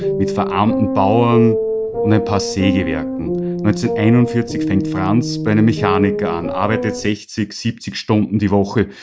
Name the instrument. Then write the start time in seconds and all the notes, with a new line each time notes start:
tuba
0.00 G3
0.67 C4
1.29 A3
1.93 A#3
2.59 C4
3.24 F3
3.84 A#3
4.49 D#3
5.76 G#3
6.42 C#4
6.70 B3